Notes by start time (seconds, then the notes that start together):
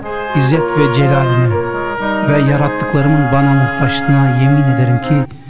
0.00 G#3 G#4 C5 G#5
0.28 F#4
0.50 A#3 F4 A#4 C#5
0.98 F3 C5 F5
1.23 D#5
1.48 A#3 A#4 C#5
1.72 G#3
1.97 G3 D#4 D#5
2.45 G#3 G#4 C5
2.93 C#3 C#4 F5
4.42 C#4
5.00 C4 D#4